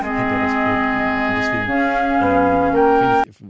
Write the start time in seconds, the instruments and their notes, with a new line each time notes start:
0.00 bassoon G#3, clarinet C4, oboe G#4, flute D#5
1.65 clarinet C#4, bassoon C#4, flute F5
2.20 bassoon B3
2.72 bassoon A#3, oboe A#4, flute G5